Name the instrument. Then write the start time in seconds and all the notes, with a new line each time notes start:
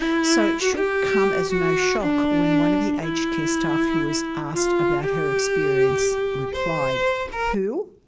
violin
0.00 E4
0.61 F#4
0.76 G4
1.50 F#4
2.01 D4
3.02 E4
4.54 F4
5.02 G4
6.52 C5
7.31 A#4